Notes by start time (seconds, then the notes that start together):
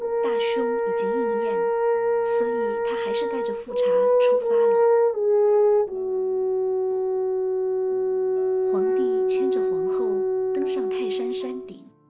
0.00 A#4
3.68 B4
4.41 A#4
5.13 G#4
5.87 F#4